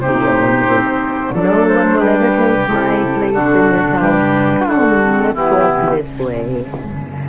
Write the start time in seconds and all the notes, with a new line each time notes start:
0.00 C3 D#4 G4 C5
0.67 C4
1.34 F#3 D4 A4 D5
1.68 C5
1.98 G3 G4 B4
2.67 C3 E4 A4
3.32 D3 D4 F#4
3.99 G3 G4 B4
4.67 D3 F#4 A4
5.02 C4
5.34 E3 B3 E4 G4